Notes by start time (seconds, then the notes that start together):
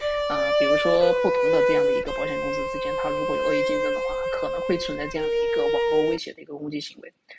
0.00 D5
1.00 B4
2.06 C5
5.14 A#4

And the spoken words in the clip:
啊，比如说不同的这样的一个保险公司之间，它如果有恶意竞争的话，可能会存在这样的一个网络威胁的一个攻击行为。